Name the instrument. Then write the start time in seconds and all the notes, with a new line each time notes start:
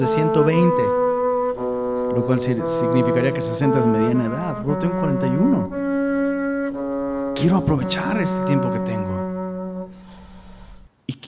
bassoon
0.00 A3
0.50 B3
1.55 B2
2.56 E3
3.60 A3
4.11 G#3
4.67 F#3
5.68 C#4
6.72 C#3
7.80 F#3